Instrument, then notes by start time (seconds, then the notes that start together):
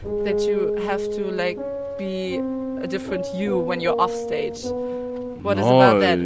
tuba
0.03 G#3
1.56 C#4
2.29 C4
3.08 C#4
3.46 B3
3.84 A#3
4.63 B3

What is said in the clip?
that you have to like be a different you when you're off stage? What is No, about that?